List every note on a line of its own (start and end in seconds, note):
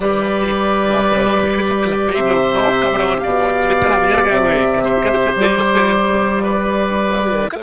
0.00 2.13 G3
0.00 7.49 G4
0.00 2.12 B4
0.00 2.14 D5
2.12 3.21 C3
2.12 3.19 C5
2.12 3.19 E5
3.19 4.29 B2
3.19 4.83 D5
3.19 4.26 F5
4.28 5.35 C3
4.28 5.35 E5
4.83 6.43 C5
5.35 7.49 G3
5.35 7.49 D5
6.43 7.49 B4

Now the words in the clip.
adelante. No, No, no, regrésate a la Payblow. No, cabrón. Vete a la verga, güey. Casi, casi te dice eso. No, Division. Está bien, Nunca